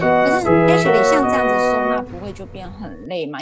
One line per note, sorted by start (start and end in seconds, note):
0.00 0.42 B3
0.00 0.41 F#4
0.00 0.41 D#5
0.00 0.40 F#5
0.44 0.84 E3
0.44 0.84 G#4
0.44 0.85 B4
0.44 1.22 E5
0.84 1.24 A#3
0.84 2.05 F#4
0.84 1.25 C#5
1.22 2.05 B3
1.22 2.06 B4
1.22 2.02 D#5